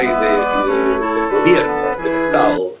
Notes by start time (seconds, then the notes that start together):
0.00 G#3 B3 B4 E5
0.36 D5
0.66 A3 C#4 C#5
0.98 E4 A4
1.29 D3 F#4 B4
1.64 B3
1.97 E3 E4 G#4
2.27 D4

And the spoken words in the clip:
y, de, del gobierno, del Estado